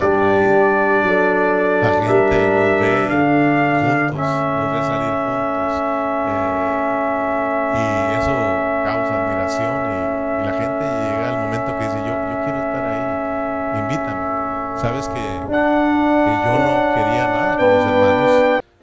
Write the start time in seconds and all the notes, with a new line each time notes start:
0.00 G3 D4 G4 D5
1.02 F#3 A4
2.06 G3 A#4 E5
3.07 D3 A4 F5
4.12 A3 C#4 E5
15.48 D4 F#5
16.55 C#4
17.58 B3 B4 G5